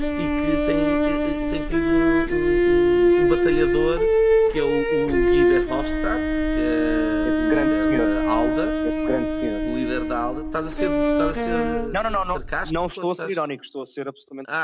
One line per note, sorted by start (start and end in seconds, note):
0.00 1.70 D4
1.71 2.28 E4
2.29 3.96 F4
3.96 4.52 A4
4.54 5.10 A#4
5.10 5.66 F4
5.66 10.75 D#4
10.76 11.33 D4
11.35 11.91 A#3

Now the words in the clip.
e que tem, eh, tem tido um, um, um batalhador que é o, o Guy Verhofstadt, que é Esse o grande líder senhor. da ALDA. Esse grande senhor. O líder da ALDA. Estás a ser, estás a ser não, não, não, sarcástico? Não, não estou a ser irónico, estou a ser absolutamente ah.